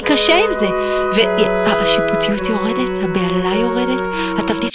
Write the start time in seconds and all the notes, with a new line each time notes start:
0.00 G#3 G#4 B4 D#5
0.55 F#4
1.17 F#3 G#4 E5
1.75 E3
2.36 F#3 F#4 C#5
3.50 A#4
4.12 E4